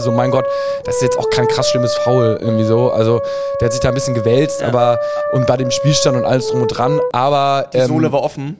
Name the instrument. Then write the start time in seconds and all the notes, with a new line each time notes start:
horn
0.00 C#5
0.83 B4
1.20 A4
1.59 D5
2.40 C#5
4.75 D5
5.56 C#5
6.35 A4
6.75 B4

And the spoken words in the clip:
so, mein Gott, das ist jetzt auch kein krass schlimmes Foul irgendwie so. Also der hat sich da ein bisschen gewälzt, aber und bei dem Spielstand und alles drum und dran, aber Die ähm, Sohle war offen.